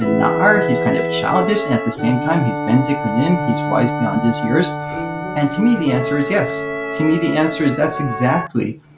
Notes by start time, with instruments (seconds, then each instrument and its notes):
0.00 tuba E3, trombone B3, horn G#4, trumpet E5
1.30 tuba A3, trombone C#4, horn A4
1.97 tuba D3, trombone D4, trumpet F#5
4.92 tuba E3
5.22 tuba F#3
5.54 tuba D3
5.85 tuba A3, trombone C#4, trumpet E5
7.81 trombone F#4, trumpet C#5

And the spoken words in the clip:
a Na'ar, he's kind of childish, and at the same time he's Ben Zikunim, he's wise beyond his years? And to me, the answer is yes. To me, the answer is that's exactly